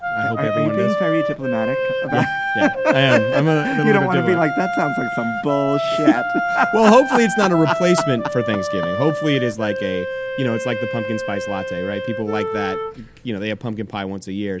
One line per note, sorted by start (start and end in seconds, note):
0.00 0.33 F5
0.33 0.67 D#5
0.67 1.35 D5
1.40 2.06 C5
2.06 2.74 G5
2.74 3.42 C5
3.44 4.08 G5
4.08 5.44 F5
5.46 6.12 E5
6.12 6.81 F5
6.86 7.51 G5
7.51 8.17 E5
8.17 9.54 D5
9.57 12.25 C5
12.25 12.93 A4